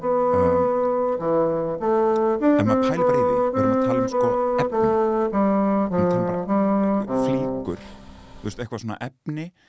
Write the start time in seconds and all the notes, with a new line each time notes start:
0.00 B3
1.19 E3
1.79 A3
2.40 D4
2.64 C4
2.95 B3
3.52 C4
4.10 B3
4.71 A3
5.32 G3
5.89 F3
6.46 G3
7.06 C3